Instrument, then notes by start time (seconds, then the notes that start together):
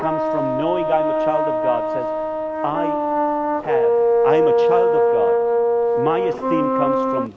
trombone
0.00 D#4
2.72 D4
3.64 A#3
6.38 C4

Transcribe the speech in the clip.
comes from knowing I'm a child of God says, I have, I'm a child of God. My esteem comes from